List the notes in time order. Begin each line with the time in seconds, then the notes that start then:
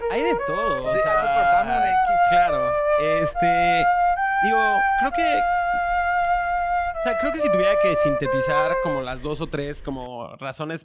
0.00 A#4
0.38 C#5
0.83 D#5
1.22 F5
1.66 F#5
2.05 F5
2.47 D5
3.34 F5
4.15 G5
5.10 F5
6.94 E5
7.38 D5
8.23 C5